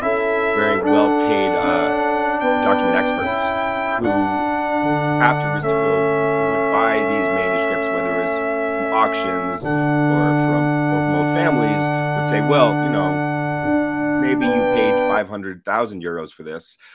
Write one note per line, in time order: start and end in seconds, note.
0.00 0.82 C#4
0.00 0.80 E4
0.00 2.42 A4
0.00 0.81 E5
0.81 3.21 D4
0.81 1.62 D4
0.81 2.40 F#5
1.63 2.41 C#4
2.40 3.21 B3
2.40 3.20 B4
2.40 4.00 G5
3.20 4.01 C#4
3.20 4.03 E4
3.20 14.40 A4
4.02 4.82 D4
4.02 5.61 D4
4.02 5.62 F#5
4.82 5.61 D3
5.61 9.61 A3
5.61 9.60 C#4
5.61 9.62 E5
9.60 13.62 D3
9.60 15.18 D4
9.60 14.40 F#5
13.64 14.42 D4
14.40 15.18 B3
14.40 15.18 B4
14.40 15.18 G5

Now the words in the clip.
very well paid uh, document experts who, after Aristophil would buy these manuscripts, whether it was from auctions or from or from old families, would say, well, you know, maybe you paid 500,000 euros for this,